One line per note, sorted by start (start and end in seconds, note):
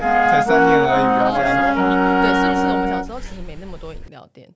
0.00 0.45 G#3
0.00 0.45 B3
0.00 0.44 G#4
0.00 0.44 F5
0.44 0.88 A#3
0.44 0.88 C#4
0.44 0.87 F#4
0.44 1.31 F#5
0.87 1.32 G#3
0.87 1.32 C4
0.87 1.31 D#4
1.31 1.54 C#4
1.31 3.08 C#4
1.31 1.75 G#4
1.31 1.75 F5
1.56 1.76 C#3
1.75 3.07 F#3
1.75 3.06 A#4
1.75 3.08 F#5